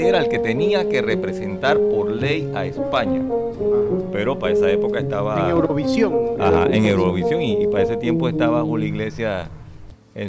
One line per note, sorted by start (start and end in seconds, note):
0.00 0.55 A#3
0.55 1.10 G#3
1.10 1.63 F#3
1.63 2.19 G#3
2.20 2.75 C#3
2.76 3.04 C#4
3.04 3.29 C4
3.29 3.57 A#3
3.58 3.86 G#3
3.90 4.43 F#3
4.43 4.98 G#3
4.98 5.54 C#3
5.55 5.81 C#4
5.81 6.09 C4
6.10 6.38 A#3
6.38 6.66 G#3
6.67 6.94 F#3
6.94 7.21 F3
7.21 7.47 A#3
7.47 7.75 G#3
7.77 8.03 A#3
8.03 8.31 E3
8.31 8.87 D#3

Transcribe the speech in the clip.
era el que tenía que representar por ley a España. Ajá. Pero para esa época estaba... En Eurovisión. Ajá, en. Eurovisión. Y, y para ese tiempo estaba Julio Iglesias en